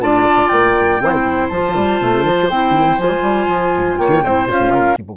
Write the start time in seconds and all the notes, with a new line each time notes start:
0.00 D4 F4 D5 A5
0.48 A#3 G5
1.00 C4 E4 C5
1.48 F3 F4 A5
1.75 G3
2.01 A3
2.24 F3
2.49 C4 E4 G5
2.98 F3 F4 G#5
3.22 G3
3.47 F3
3.97 A#3 C#5 G5
4.23 C4 E4 C5
4.48 C#4 F4 F5
4.73 A#4